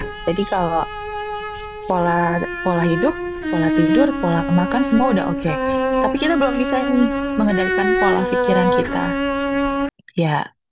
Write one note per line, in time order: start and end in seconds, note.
0.00 2.04 G#4
2.06 3.42 F4
3.42 4.08 D#4
4.08 5.44 C#4
5.47 6.15 C4
6.15 7.48 C#4
7.48 8.16 F#4
8.16 8.85 B3
8.87 9.89 C#4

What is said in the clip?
Jadi kalau pola pola hidup, pola tidur, pola makan semua udah oke. Okay. Tapi kita belum bisa nih mengendalikan pola pikiran kita. Ya